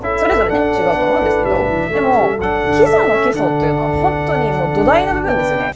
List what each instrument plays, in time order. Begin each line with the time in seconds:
0.00 tuba C#4, trombone E4, horn A4, trumpet E5
0.48 trombone D4, tuba D4, trumpet F#5
0.71 tuba C#4
0.95 tuba B3, horn B4
1.21 tuba A3
1.43 tuba G3, trumpet E5
1.67 tuba E3
1.88 tuba A3, trombone C#4, horn A4
2.18 tuba G3
2.37 tuba F#3, trombone D4, trumpet F#5
2.63 tuba D3
2.85 tuba A3, trumpet E5
3.10 trombone C#4
3.31 tuba D3, trombone D4, trumpet F#5
4.75 tuba D4
5.24 tuba B3, horn B4, trumpet G5